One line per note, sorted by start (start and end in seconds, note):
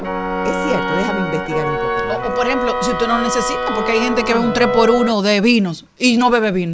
0.00 1.46 F#3
0.00 1.49 C#4
0.00 1.49 A#4
0.00 2.21 F#5
1.48 2.21 A#3
1.48 4.41 F#4
1.48 2.18 C#5
2.18 3.68 B3
2.18 5.10 B4
2.18 4.39 D#5
3.68 4.41 A3
4.39 5.12 G#3
4.39 5.12 B3
4.39 5.12 E5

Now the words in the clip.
es cierto, déjame investigar un poco más. o, por ejemplo, si usted no lo necesita, porque hay gente que ve un 3 por 1 de vinos y no bebe vino.